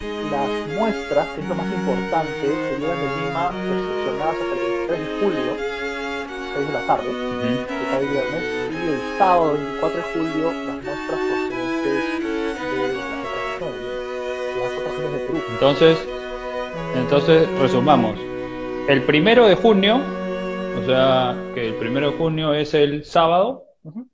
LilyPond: <<
  \new Staff \with { instrumentName = "violin" } { \time 4/4 \tempo 4 = 86 dis''4 f''4 fis''2 | f''4 dis''4 cis''4 dis''4 | f''4 fis''4 dis''4 e''8 fis''8~ | fis''8 gis''4 e''2 a''8~ |
a''8 gis''4 fis''4. e''8 dis''8~ | dis''2 e''4 dis''4 | cis''2 b'2 | cis''2. b'4 | }
  \new Staff \with { instrumentName = "violin" } { \time 4/4 gis'2 ais'4. c''8 | cis''8. c''16 ais'2 gis'4~ | gis'4 fis'2 ais'8 b'8 | a'8 gis'2. fis'8~ |
fis'8 b'4 a'8 b'8 cis''4 b'8~ | b'2 cis''4 b'4~ | b'4 ais'4 fis'2~ | fis'1 | }
  \new Staff \with { instrumentName = "viola" } { \time 4/4 dis'4 cis'2 dis'4 | gis'4 fis'4 f'4 dis'4 | cis'2 b4 cis'8 dis'8~ | dis'4. cis'2 fis'8~ |
fis'8 e'4. dis'8 cis'8 fis'4~ | fis'1 | gis'4 fis'8 e'8 dis'2 | ais2. dis'4 | }
  \new Staff \with { instrumentName = "cello" } { \time 4/4 gis4 cis'4 fis4 dis4 | cis4 fis8 gis8 ais4 c'4 | cis'4 ais4 b4. b,8~ | b,8 c'4 cis'2 dis'8~ |
dis'8 e'8 dis'8 cis'8 b8 ais4 b8~ | b2 ais4 b4 | e4 fis4 b,2 | fis2. b,4 | }
>>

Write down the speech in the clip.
las muestras, que es lo más importante, que llegan de Lima recepcionadas hasta el 23 de julio, 6 de la tarde, de cada viernes, y el sábado 24 de julio las muestras procedentes de las otras regiones de Lima, las otras regiones de Perú. Entonces, entonces resumamos. El primero de junio, o sea, que el primero de junio es el sábado,